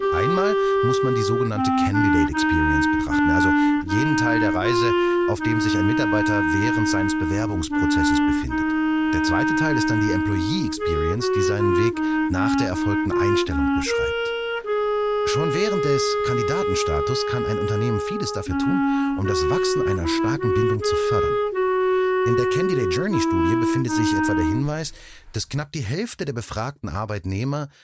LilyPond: \new Staff \with { instrumentName = "clarinet" } { \time 4/4 \tempo 4 = 78 g'2 c'8 d'8 dis'4 | d'4 dis'4 f'4 dis'4~ | dis'2 d'4 dis'4~ | dis'2 gis'8 fis'8 f'8 dis'8 |
cis'8 dis'8 f'8 cis'8 ais'4 gis'4~ | gis'1 | cis'4 fis'4 e'8 fis'8 gis'4 | fis'2 e'4 dis'4 | }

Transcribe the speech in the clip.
Einmal muss man die sogenannte Candidate Experience betrachten, also jenen Teil der Reise, auf dem sich ein Mitarbeiter während seines Bewerbungsprozesses befindet. Der zweite Teil ist dann die Employee Experience, die seinen Weg nach der erfolgten Einstellung beschreibt. Schon während des Kandidatenstatus kann ein Unternehmen vieles dafür tun, um das Wachsen einer starken Bindung zu fördern. In der Candidate Journey Studie befindet sich etwa der Hinweis, dass knapp die Hälfte der befragten Arbeitnehmer